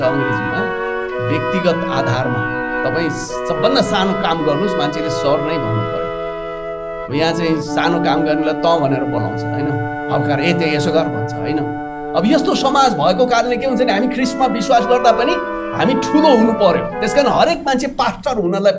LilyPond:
<<
  \new Staff \with { instrumentName = "flute" } { \time 4/4 \tempo 4 = 110 b'4 cis''4 dis''4 cis''4 | b'2 dis''4 e''4 | dis''4 e''2.~ | e''4 cis''4 fis''2~ |
fis''1~ | fis''1~ | fis''2 e''4 d''4~ | d''4 cis''4 d''4 b'4 | }
  \new Staff \with { instrumentName = "oboe" } { \time 4/4 fis'2 b'4. ais'8 | fis'2 b'2~ | b'1~ | b'4 a'2.~ |
a'1~ | a'1~ | a'2. b'4~ | b'4 a'2 gis'4 | }
  \new Staff \with { instrumentName = "clarinet" } { \time 4/4 dis'4 fis'2 e'4 | dis'2 fis'4 gis'4 | fis'4 gis'2.~ | gis'4 e'4 d'2~ |
d'1~ | d'1~ | d'2 e'4 fis'4 | e'2 a4 b4 | }
  \new Staff \with { instrumentName = "bassoon" } { \time 4/4 b4 ais4 b4 fis4 | b,2 b8 ais8 gis4 | b4 e2.~ | e4 a4 d'2~ |
d'4 d2.~ | d1~ | d4 d'4 cis'4 b8 a8 | gis4 a8 g8 fis4 gis4 | }
>>